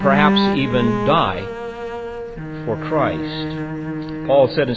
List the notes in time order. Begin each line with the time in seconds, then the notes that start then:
0.00 G3
0.58 G#3
1.19 A#3
2.36 D#3